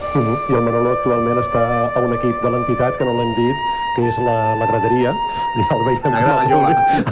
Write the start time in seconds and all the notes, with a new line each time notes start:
0.00 D5
2.99 A#5
4.00 A5
4.98 A#5
6.02 A5
6.49 G5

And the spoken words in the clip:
Uh -huh. I el Manolo actualment està a un equip de l'entitat, que no l'hem dit, que és la, la graderia. El veiem La grada com a lloga, públic.